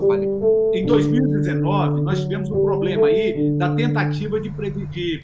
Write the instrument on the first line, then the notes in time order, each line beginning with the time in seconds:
tuba
0.00 G3
0.41 A3
0.84 D3
2.10 F#3
2.53 G3
2.94 A3
3.34 D3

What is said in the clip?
falha aqui. Em 2019, nós tivemos o problema aí da tentativa de, de